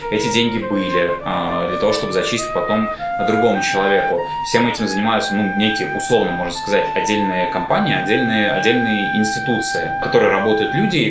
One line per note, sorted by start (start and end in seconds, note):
0.00 0.60 A#4
0.60 1.20 C5
1.20 2.36 D5
2.36 2.96 D#5
2.98 3.54 F5
3.54 4.13 G5
4.16 4.76 A#5
4.77 5.03 G#5
5.03 6.52 G5
6.53 7.68 A5
7.68 10.95 G5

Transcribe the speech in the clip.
эти деньги были, а, для того, чтобы зачислить потом другому человеку. Всем этим занимаются, ну, некие, условно можно сказать, отдельные компании, отдельные, отдельные институции, в которые работают люди и